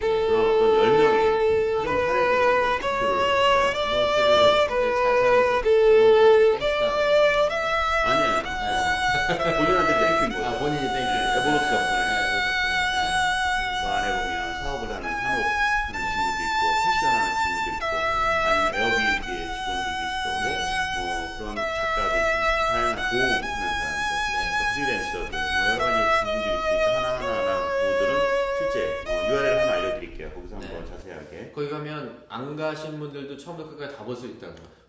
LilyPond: \new Staff \with { instrumentName = "violin" } { \time 4/4 \tempo 4 = 64 a'2 b'4 cis''4 | d''4 b'4 a'4 d''4 | e''4 fis''4 e''4 fis''4~ | fis''1 |
gis''4 a''2 e''4 | g''8 fis''2~ fis''8 e''4~ | e''8 fis''8 gis''2 fis''8 e''8 | dis''4 cis''2 dis''4 | }